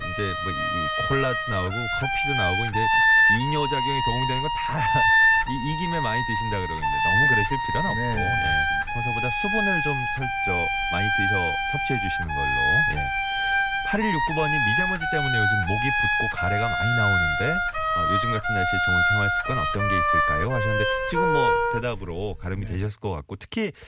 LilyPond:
\new Staff \with { instrumentName = "oboe" } { \time 4/4 \tempo 4 = 88 dis''2~ dis''8 f''8 g''4 | a''4 ais''2 a''4 | ais''2 a''4 ais''4 | g''4 gis''2 g''4~ |
g''2 gis''4 g''4~ | g''8 ais''8 gis''4 fis''4 gis''4 | f''2 dis''4 f''4~ | f''8 dis''8 d''4 c''4 ais'4 | }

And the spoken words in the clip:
저 이제 뭐 이 콜라도 나오고 커피도 나오고 이제 이뇨 작용이 도움이 되는 건다 이, 이 김에 많이 드신다 그러겠는데 너무 그러실 필요는 없고 네, 네, 예. 평소보다 수분을 좀 철저 많이 드셔 섭취해 주시는 걸로 예. 8169번님 미세먼지 때문에 요즘 목이 붓고 가래가 많이 나오는데 어, 요즘 같은 날씨에 좋은 생활 습관 어떤 게 있을까요? 하셨는데 지금 뭐 대답으로 가름이 네. 되셨을 것 같고 특히